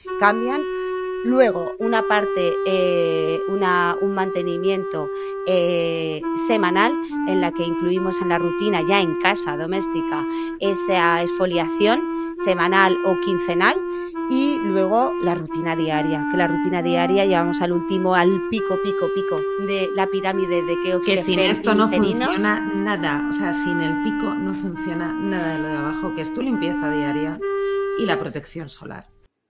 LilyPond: \new Staff \with { instrumentName = "clarinet" } { \time 4/4 \tempo 4 = 68 fis'2 g'2~ | g'2. e'4 | d'8 e'8 f'2 e'4 | f'4 e'4 f'2 |
e'4 f'8 e'8 d'4 c'8 d'8 | e'8 f'8 g'2 f'4 | dis'8 d'8 dis'4 d'2 | dis'2 d'4 g'4 | }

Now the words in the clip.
cambian Luego, una parte, eh, una, un mantenimiento eh, semanal en la que incluimos en la rutina ya en casa doméstica esa exfoliación semanal o quincenal Y luego la rutina diaria, que la rutina diaria llevamos al último, al pico, pico, pico de la pirámide de que Que sin esto no funciona nada, o sea, sin el pico no funciona nada de lo de abajo, que es tu limpieza diaria y la protección solar.